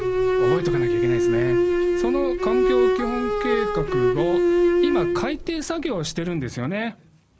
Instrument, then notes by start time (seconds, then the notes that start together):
viola
0.00 F#4
0.60 F4
2.38 F#4
2.98 G#4
3.88 F#4
4.15 F4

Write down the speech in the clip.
覚えとかなきゃいけないですね。その環境基本計画を今、改定作業をしてるんですよね。